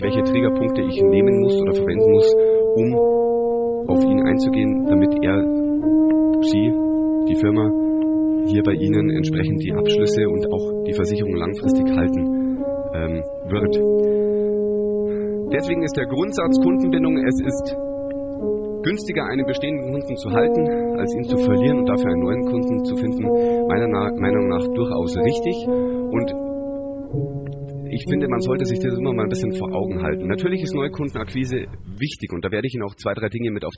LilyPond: \new Staff \with { instrumentName = "tuba" } { \time 4/4 \tempo 4 = 62 c'4 g4 a4 ais4 | c'4 d'4 dis'2~ | dis'4 dis4 gis2 | c'4 cis'4 gis2 |
cis'4 c'4 cis'4 gis4 | cis'4 ais4 b2 | ais4 b4 ais8 b8 cis'4 | cis4 fis2. | }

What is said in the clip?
welche Triggerpunkte ich nehmen muss oder verwenden muss, um auf ihn einzugehen, damit er, sie, die Firma hier bei Ihnen entsprechend die Abschlüsse und auch die Versicherung langfristig halten ähm, wird. Deswegen ist der Grundsatz Kundenbindung, es ist günstiger, einen bestehenden Kunden zu halten, als ihn zu verlieren und dafür einen neuen Kunden zu finden, meiner Meinung nach durchaus richtig. Und ich finde, man sollte sich das immer mal ein bisschen vor Augen halten. Natürlich ist Neukundenakquise wichtig und da werde ich Ihnen auch zwei, drei Dinge mit auf